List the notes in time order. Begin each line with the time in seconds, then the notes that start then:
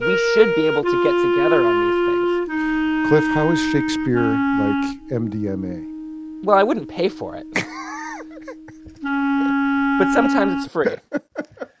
0.00 A#4
0.82 F4
2.47 D#4
4.11 C#4
4.93 D#4
9.02 C#4